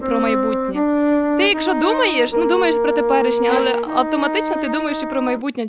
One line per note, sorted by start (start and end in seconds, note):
0.00 0.73 C4
0.73 1.50 D4
1.52 2.29 D#4
2.31 3.85 A#3
3.85 5.38 D#4